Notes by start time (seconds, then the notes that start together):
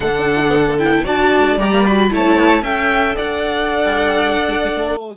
0.00 D3 D4 A4 F#5
0.78 E4 G5
1.03 D4 F#4 D5 A5
1.57 G3 G4 A#5
1.86 F#4 B5
2.10 A3 E4 C#5 A5
2.62 C#4 A4 E5 G5
3.16 D4 D5 F#5